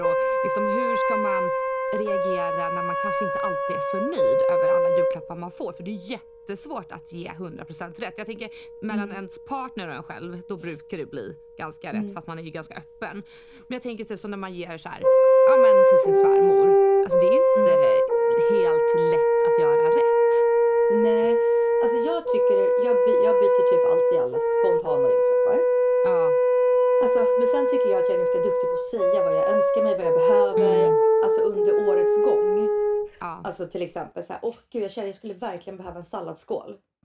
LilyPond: \new Staff \with { instrumentName = "horn" } { \time 4/4 \tempo 4 = 58 c''2 cis''2 | c''4 ais'2.~ | ais'1~ | ais'2~ ais'8 c''4 g'8~ |
g'8 c''4 ais'2~ ais'8~ | ais'4. b'2 ais'8 | b'1 | cis''4 b'8 a'4 gis'4. | }